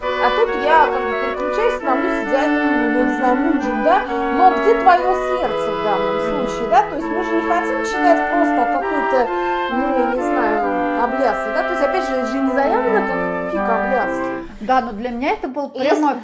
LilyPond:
<<
  \new Staff \with { instrumentName = "flute" } { \time 4/4 \tempo 4 = 133 d''4 fis''4. e''8 d''4 | e''4 fis''2. | g''4 fis''4 e''4 dis''4 | e''2.~ e''8 cis''8~ |
cis''4. fis''4 f''4 ais''8~ | ais''8 a''4 g''4 f''4.~ | f''8 e''2.~ e''8~ | e''4 d''2 c''4 | }
  \new Staff \with { instrumentName = "oboe" } { \time 4/4 b'4 cis''8 b'8 cis''4 b'4 | a'1 | b'4 cis''2 b'4~ | b'2.~ b'8 a'8~ |
a'2.~ a'8 g'8~ | g'8 c''4. ais'8 a'4 g'8~ | g'1 | a'2 g'2 | }
  \new Staff \with { instrumentName = "clarinet" } { \time 4/4 fis'1 | e'4 d'2.~ | d'4 cis'2 fis'4 | gis'2.~ gis'8 e'8~ |
e'4. d'2 g'8~ | g'8 f'4 e'4 f'4 d'8~ | d'8 c'2.~ c'8~ | c'2 b4 e'4 | }
  \new Staff \with { instrumentName = "bassoon" } { \time 4/4 b4 ais2 b4 | cis'4 d'2 cis'4 | b4 ais2 b4 | e2.~ e8 a8~ |
a4. d'2 e'8~ | e'8 f'4 c'4 d'4 b8~ | b8 c'2. b8 | a8 g8 f4 g4 c4 | }
>>